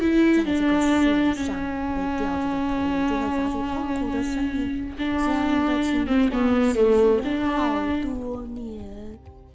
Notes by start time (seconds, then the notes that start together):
0.00 E4
0.46 D4
1.36 C#4
4.98 D4
6.06 C4
6.32 B3
6.75 A3
7.24 D4